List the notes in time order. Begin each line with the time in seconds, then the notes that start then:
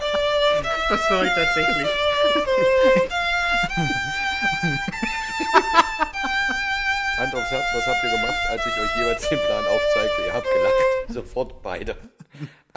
0.00 D5
0.63 E5
1.23 F5
1.83 D5
2.45 C5
3.09 F5
3.68 G5
4.91 A5
6.12 G5
7.35 F5
8.57 E5
9.21 D5
10.43 C5